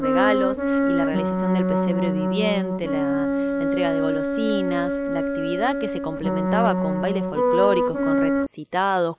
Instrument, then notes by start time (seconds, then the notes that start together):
bassoon
0.00 C4
0.55 C#4
1.12 F#3
2.82 C#4
6.22 F#3
7.33 B3
7.92 C#4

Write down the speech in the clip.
regalos y la realización del pesebre viviente, la, entrega de golosinas, la actividad que se complementaba con bailes folclóricos, con recitados,